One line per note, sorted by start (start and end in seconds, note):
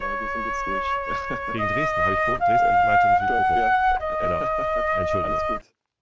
0.00 1.57 C#5
1.57 2.37 D#5
2.39 3.19 F5
3.19 3.99 F#5
3.99 5.59 D#5